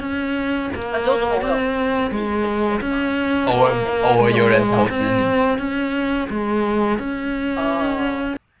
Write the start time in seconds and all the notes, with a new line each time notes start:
0.00 C#4
0.75 A#3
1.41 C4
2.11 G#3
2.81 C#4
3.51 A#3
4.18 G#3
4.89 C4
5.58 C#4
6.29 G#3
6.98 C#4